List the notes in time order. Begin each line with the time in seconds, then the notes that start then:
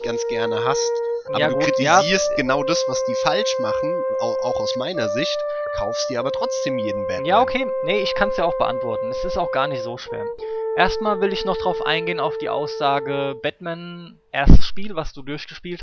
0.00 A#4
1.25 C5
1.88 D5
2.46 C5
4.93 D5
6.18 C5
10.06 A#4
10.38 A4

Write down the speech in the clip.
ganz gerne hast. Aber ja, du gut, ja, kritisierst genau das, was die falsch machen, au- auch aus meiner Sicht, kaufst dir aber trotzdem jeden Batman. Ja, okay. Nee, ich kann es ja auch beantworten. Es ist auch gar nicht so schwer. Erstmal will ich noch drauf eingehen auf die Aussage Batman erstes Spiel, was du durchgespielt